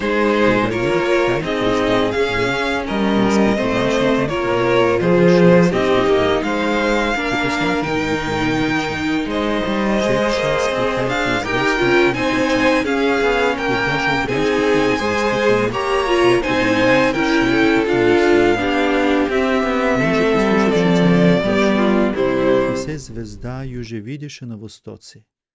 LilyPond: <<
  \new Staff \with { instrumentName = "violin" } { \time 4/4 \tempo 4 = 84 c''4 cis''4 dis''4 f''4 | dis''2 cis''4 c''4 | dis''4 f''2 g''4~ | g''4 dis''2~ dis''8 f''8 |
g''4 gis''4 f''4 g''4 | gis''2 ais''4 gis''4 | g''4 f''2 e''4~ | e''4 d''2 c''4 | }
  \new Staff \with { instrumentName = "violin" } { \time 4/4 gis'4 ais'4 gis'2 | ais'4 c''4 ais'4 gis'4 | g'4 c''4 ais'2~ | ais'4 c''2. |
ais'4 c''4 gis'4 ais'4 | gis'4 c''4 cis''4 c''4 | ais'8 a'4. g'2 | a'2 g'8 f'8 e'4 | }
  \new Staff \with { instrumentName = "viola" } { \time 4/4 dis'4 f'4 dis'4 cis'4~ | cis'4 c'4 f'2 | dis'2 d'4 dis'4~ | dis'2 gis'2 |
g'8 f'8 dis'4 cis'2 | dis'4 gis'4 g'8 f'8 dis'4 | e'4 f'4 d'4 c'4~ | c'2 b4 g4 | }
  \new Staff \with { instrumentName = "cello" } { \time 4/4 gis4 ais4 c'4 cis'4 | g4 a4 ais4 f4 | c'8 ais8 gis4 ais4 dis4~ | dis4 gis8 g8 gis8 ais8 c'8 d'8 |
dis'8 cis'8 c'4 cis'8 b8 ais4 | c'4 gis4 ais4 c'4 | cis'4 d'4 b4 c'8 b8 | a8 g8 f4 g4 c4 | }
>>